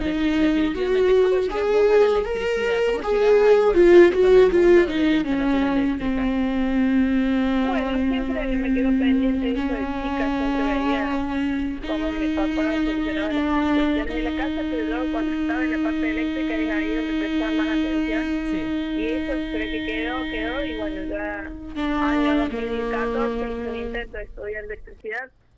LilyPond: \new Staff \with { instrumentName = "viola" } { \time 4/4 \tempo 4 = 80 dis'4 fis'4 gis'4 ais'4 | gis'4 f'8 fis'8 f'8 dis'8 cis'4 | c'1~ | c'8. cis'2. dis'16~ |
dis'4.~ dis'16 d'4 dis'4~ dis'16~ | dis'1~ | dis'1~ | dis'4 d'4 ais2 | }